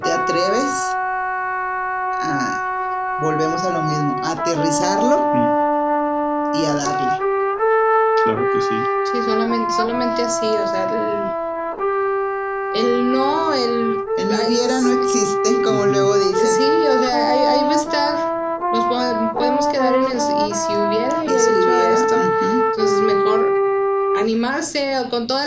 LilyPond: \new Staff \with { instrumentName = "trombone" } { \time 4/4 \tempo 4 = 79 fis'1~ | fis'4.~ fis'16 e'16 d'2~ | d'4 fis'8 g'8 a'4 g'4~ | g'8 f'8 e'2~ e'8 g'8~ |
g'2~ g'8 a'4 g'8~ | g'4. a'4 d'4 e'8~ | e'8 f'8 e'8 d'8 c'8 d'8 e'4 | a'2 g'2 | }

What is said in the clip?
te atreves a, volvemos a lo mismo, a aterrizarlo Mm, y a darle. claro que sí. Sí, solamente, solamente así, o sea, el, el no, el... El me ay, hubiera no existe, como Ujú. luego dicen. Sí, o sea, ahí, ahí va a estar, nos po- podemos quedar en el... Y si hubiera Y si hecho hubiera, esto, ujú. entonces mejor animarse o con toda